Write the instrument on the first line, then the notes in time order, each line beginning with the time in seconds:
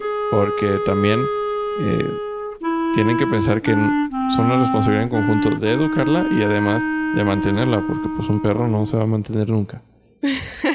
clarinet
0.00 G#4
2.61 E4
3.62 D4
4.09 C4
5.10 D4
5.62 D#4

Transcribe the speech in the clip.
Porque también eh, tienen que pensar que son una responsabilidad en conjunto de educarla y además de mantenerla, porque pues un perro no se va a mantener nunca.